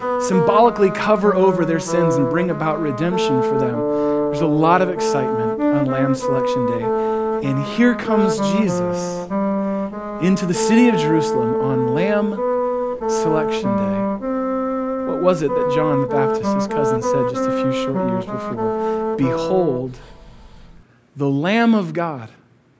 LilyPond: \new Staff \with { instrumentName = "bassoon" } { \time 4/4 \tempo 4 = 97 b8 ais8 gis4 fis4 e4 | gis4 a4 d2 | a4 d'8 c'8 b4 a4 | gis4 a8 g8 f4 g4 |
gis4 a2. | b4 a4 g4 c'4~ | c'4 b4 a8 g8 a8 b8 | c'4 fis8 gis8 a4 e4 | }